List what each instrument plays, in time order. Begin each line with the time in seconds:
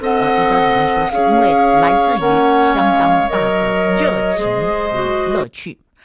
0.00 bassoon C4, clarinet A4, oboe D#5, flute F#5
1.10 bassoon C#4, clarinet G#4, oboe C#5, flute F5
2.17 bassoon A#3, clarinet C#4, flute F#5
2.74 bassoon G#3, flute F5
3.28 bassoon F#3, clarinet A#4, flute D#5
4.35 bassoon G#3, clarinet G#4, oboe C5
4.93 clarinet F#4